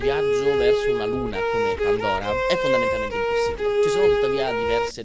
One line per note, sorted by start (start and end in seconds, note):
0.00 1.32 G#4
1.33 1.77 A#4
1.78 1.99 G#4
1.99 2.21 A#4
2.23 3.10 C5
3.10 3.54 A#4
3.58 4.45 G#4
4.45 4.90 A#4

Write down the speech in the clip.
viaggio verso una luna come Pandora è fondamentalmente impossibile. Ci sono tuttavia diverse